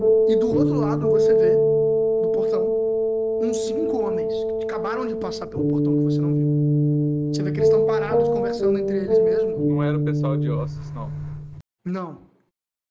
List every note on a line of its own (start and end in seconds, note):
0.00 0.50 A3
0.51 1.00 D3
1.00 5.54 A3
5.55 7.57 D3
7.57 8.07 A3
8.09 8.59 A#3
8.59 9.07 G3
9.07 9.56 A3
9.56 10.57 D3